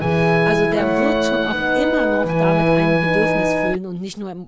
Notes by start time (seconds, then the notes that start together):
0.00 E3 E4 G#4 G#5
0.76 A3 C#5 F#5
1.51 B3 D#4 B4
2.24 E3 E4 G#5
3.01 D#4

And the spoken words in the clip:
Mhm. Also der wird schon auch immer noch damit ein Bedürfnis füllen und nicht nur im